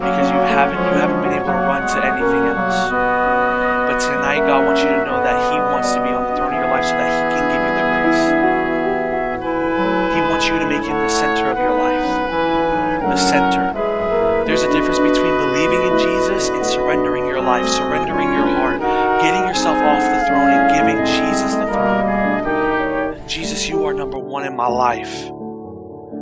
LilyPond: <<
  \new Staff \with { instrumentName = "flute" } { \time 4/4 \tempo 4 = 83 fis'4 cis''2. | dis''2 e''4 dis''4~ | dis''4 e''2.~ | e''4 gis''2 fis''4~ |
fis''4 gis''4 fis''4 e''4 | dis''1 | gis''2 fis''4 gis''8 fis''8 | f''4 dis''2~ dis''8 cis''8 | }
  \new Staff \with { instrumentName = "oboe" } { \time 4/4 cis'2 fis'2~ | fis'1~ | fis'4 gis'2.~ | gis'4 b'2 cis''4 |
b'2 ais'4 b'4~ | b'1 | dis''4 cis''8 b'8 ais'4 gis'4~ | gis'2 ais'8 gis'8 g'4 | }
  \new Staff \with { instrumentName = "clarinet" } { \time 4/4 ais4 gis4 ais8 b8 cis'8 ais8 | b2 cis'4 b4~ | b1~ | b4 e'2. |
dis'4 e'8 dis'8 cis'4 gis'4 | fis'1~ | fis'4 f'4 fis'4 dis'4 | cis'4 c'4 ais4 dis'4 | }
  \new Staff \with { instrumentName = "bassoon" } { \time 4/4 fis4 f4 fis8 gis8 ais8 fis8 | b2 ais4 b4 | b,4 e2.~ | e4. fis8 gis4 a4 |
b4 e4 fis4 gis8 ais8 | b1 | c'4 cis'4 dis'4 c'4 | cis'4 gis4 g4 dis4 | }
>>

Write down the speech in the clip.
Because you haven't you haven't been able to run to anything else. But tonight God wants you to know that he wants to be on the throne of your life so that he can give you the grace. He wants you to make him the center of your life. The center There's a difference between believing in Jesus and surrendering your life, surrendering your heart, getting yourself off the throne and giving Jesus the throne. Jesus, you are number one in my life.